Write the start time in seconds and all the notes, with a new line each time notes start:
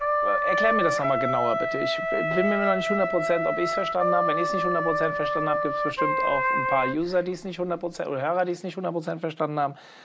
0.00 D5
1.01 E5
3.99 D5
5.97 C5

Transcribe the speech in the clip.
Erklär mir das nochmal genauer, bitte. Ich bin mir noch nicht 100%, ob ich es verstanden habe. Wenn ich es nicht 100% verstanden habe, gibt es bestimmt auch ein paar User, die es nicht 100% oder Hörer, die es nicht 100% verstanden haben.